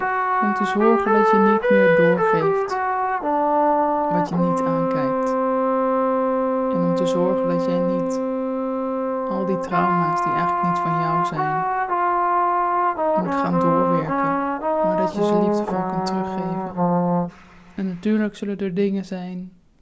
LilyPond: \new Staff \with { instrumentName = "trombone" } { \time 4/4 \tempo 4 = 111 fis'4. g'8 a'4 b'4 | a'8 g'8 fis'4 d'2 | c'1~ | c'1~ |
c'2 f'2~ | f'4 fis'4 f'2 | dis'8 cis'8 c'4 cis'4 dis'4 | gis4 fis2 f4 | }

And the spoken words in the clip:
om te zorgen dat je niet meer doorgeeft wat je niet aankijkt. En om te zorgen dat jij niet al die trauma's die eigenlijk niet van jou zijn, moet gaan doorwerken, maar dat je ze liefdevol kunt teruggeven. En natuurlijk zullen er dingen zijn